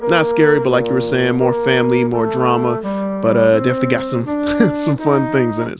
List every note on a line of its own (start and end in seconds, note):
0.00 0.68 A#3
0.68 1.38 A#2
1.38 2.09 A#3
2.12 2.82 A3
2.82 3.50 G3
3.50 4.22 C4
4.25 4.96 D4
4.97 5.69 D#4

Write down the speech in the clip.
Not scary, but like you were saying, more family, more drama. But uh, definitely got some some fun things in it.